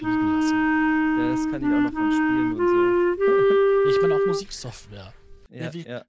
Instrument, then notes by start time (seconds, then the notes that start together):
clarinet
0.00 D#4
1.58 D4
1.91 D#4
2.55 F4
3.17 G4